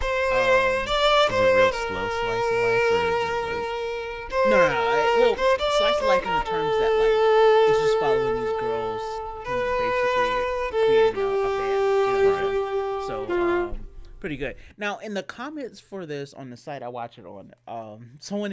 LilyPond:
\new Staff \with { instrumentName = "violin" } { \time 4/4 \tempo 4 = 140 c''2 d''4 c''4 | ais'1~ | ais'2 c''4 ais'4~ | ais'8 c''8 d''4 c''8 ais'8 a'4~ |
a'1~ | a'2 b'2~ | b'4 a'4 g'2~ | g'2. f'4 | }